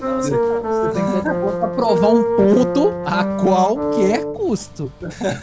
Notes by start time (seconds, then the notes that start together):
0.00 C4
0.30 A#3
0.62 A3
0.93 G3
1.25 F3
1.85 A#3
2.48 F3
3.11 G3
3.73 D3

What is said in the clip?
Não aceitamos. Você tem que disposto a provar um ponto a qualquer custo.